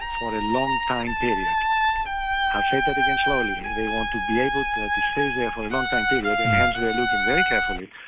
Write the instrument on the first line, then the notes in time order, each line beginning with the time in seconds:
violin
0.00 A#5
1.05 A5
2.05 G5
3.63 G#5
5.70 F#5
6.24 F5
6.74 F#5